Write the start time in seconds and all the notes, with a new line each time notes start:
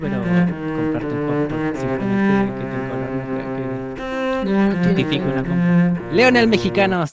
0.02 G3
0.23 F3
0.50 D#3
1.02 D3
1.50 D#3
1.74 C3
1.99 G3
2.47 C3
3.98 C4
4.46 G3
4.71 F3
4.97 D#3
5.19 C3
5.46 F3
5.98 A#2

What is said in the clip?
pero comprarte un pop por simplemente que tenga olor, no creo que No, no tiene justifique una compra. Leonel Mexicanos